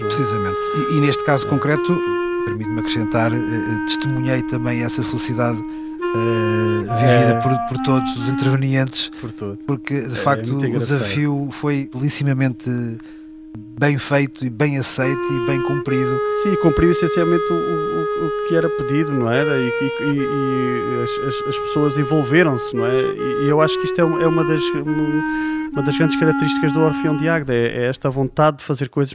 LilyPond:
\new Staff \with { instrumentName = "clarinet" } { \time 4/4 \tempo 4 = 70 gis'2 f'4 dis'4~ | dis'2. f'4 | ais4 c'8 cis'8 dis'2~ | dis'1~ |
dis'4. f'4 gis'4.~ | gis'2~ gis'8 ais'4 gis'8~ | gis'2~ gis'8 g'8 gis'8 fis'8 | f'4 dis'4 cis'2 | }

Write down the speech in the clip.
É? Precisamente. E, e, neste caso é. concreto, permite-me acrescentar, eh, testemunhei também essa felicidade Uh, vivida é. por, por todos os intervenientes, por porque de é, facto é o desafio foi belissimamente bem feito e bem aceito e bem cumprido. Sim, cumpriu essencialmente o, o, o que era pedido, não era? E, e, e as, as, pessoas envolveram-se, não é? E, eu acho que isto é, é uma das. Uma das grandes características do Orfeão de Águeda é, é esta vontade de fazer coisas,